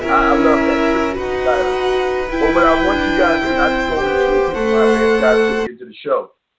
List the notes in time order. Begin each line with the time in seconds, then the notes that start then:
0.00 C#4 E4 A#4 E5
1.12 D#4 F#4 B4 F#5
2.29 E4 G5
2.85 D4
3.42 C4 C5
3.95 G4
4.02 B3
4.54 A3 A4 F#5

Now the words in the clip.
I, I love that. Trick or eat, Tyler. But what I want you guys to do, and I'll just go over this real quick for my advanced guys until we get to the show.